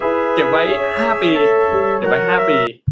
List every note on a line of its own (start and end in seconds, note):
0.00 0.67 E4
0.00 1.34 G#4
0.00 0.67 B4
0.00 2.01 E5
0.67 1.34 C#4
0.67 2.67 C#5
1.34 1.68 A3
1.34 2.02 A4
1.72 1.99 G3
1.99 2.67 F#3
1.99 2.67 A#4
1.99 2.37 F#5
2.37 2.67 E5